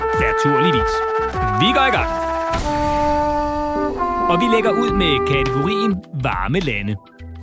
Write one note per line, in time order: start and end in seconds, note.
0.00 1.32 A4
1.32 1.98 F#4
1.98 2.61 E4
2.61 3.93 D4
3.98 4.61 F4
4.61 5.93 G4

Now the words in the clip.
Naturligvis. Vi går i gang. Og vi lægger ud med kategorien varme lande.